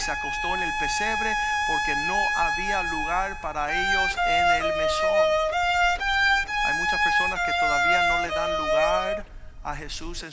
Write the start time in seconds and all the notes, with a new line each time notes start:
0.00 G#5
3.67 G5
4.16 F5
4.60 D#5
5.52 F5
5.99 G5
6.47 G#5
7.35 F5
8.28 D#5